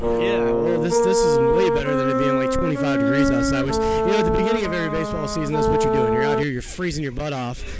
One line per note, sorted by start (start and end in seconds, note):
0.00 0.89 A#2
0.89 1.81 A#3
1.83 2.73 C4
2.73 3.65 C#4
3.68 4.60 A3
4.61 5.51 G#3
5.51 6.43 A3